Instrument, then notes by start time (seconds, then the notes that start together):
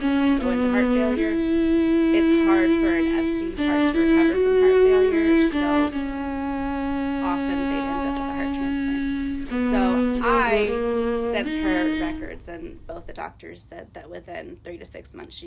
viola
0.00 C#4
0.41 B3
1.17 E4
3.57 D4
3.94 E4
4.32 F#4
5.11 E4
5.52 D4
5.91 C#4
9.50 B3
10.23 A#3
10.46 G#3
10.67 A#3
11.44 D#4